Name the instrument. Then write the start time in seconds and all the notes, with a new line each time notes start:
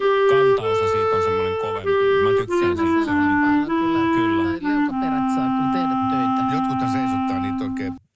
clarinet
0.00 G4
0.60 A4
1.83 G4
2.47 F4
2.75 E4
3.05 D4
3.66 E4
4.60 D4
4.89 C4